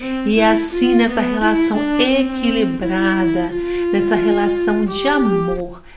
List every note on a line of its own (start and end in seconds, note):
0.00 0.34 C4
0.35 0.70 E4
0.72 1.07 F4
1.07 1.41 B3
1.41 1.73 E4
1.73 2.08 D4
2.10 2.80 C4
2.82 3.50 E4
3.50 4.87 F4
4.87 5.57 G4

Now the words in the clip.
e é assim nessa relação equilibrada, nessa relação de amor.